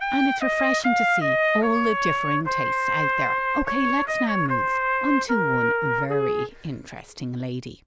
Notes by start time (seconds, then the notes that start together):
0.00 G5
0.40 D#5
0.83 F5
1.21 D#5
1.62 C#5
2.45 C5
3.65 C#5
4.07 D#5
4.27 C#5
4.49 C5
5.28 A#4
6.09 G#4